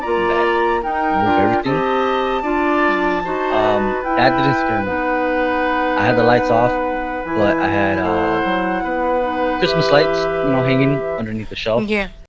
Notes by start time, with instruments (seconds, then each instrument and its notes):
0.00 bassoon A#3, clarinet F4, oboe D5, flute A#5
0.82 clarinet D#4, bassoon D#4, oboe A#4, flute G5
1.23 bassoon D4, clarinet F4
1.64 bassoon C4, clarinet G4, oboe D#5, flute A5
2.42 bassoon D4, clarinet F4, oboe D5
3.23 bassoon D#4, clarinet F#4, oboe C5
3.62 oboe B4
4.03 bassoon E4, clarinet E4, flute G5
4.83 bassoon B3, clarinet D#4, flute F#5
7.24 bassoon E3, clarinet E4, flute G#5
8.02 bassoon A3, oboe C5, flute F#5
8.44 bassoon F#3
8.83 bassoon B3, oboe B4
9.21 clarinet D#4
9.62 bassoon E3, clarinet G4, flute E5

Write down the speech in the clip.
that move everything. Mhm. Um, that didn't scare me. I had the lights off, but I had uh Christmas lights, you know, hanging underneath the shelf, Yeah.